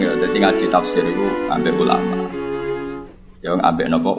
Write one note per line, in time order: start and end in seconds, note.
0.00 0.38 D4
0.00 0.36 F#4
0.00 0.76 F#4
0.00 0.76 A4
0.36 0.76 C#4
0.36 0.74 E4
0.76 1.52 B3
0.76 1.51 D4
0.76 1.14 G#4
0.76 1.52 B4
1.15 1.53 F4
1.51 2.29 F#3
1.51 3.03 C#4
1.51 2.29 F#4
1.51 2.30 A4
2.30 3.06 C#3
2.30 3.06 F4
2.30 3.07 G#4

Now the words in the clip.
ya. Jadi ngaji tafsir itu ambek ulama. Ya ambek nopo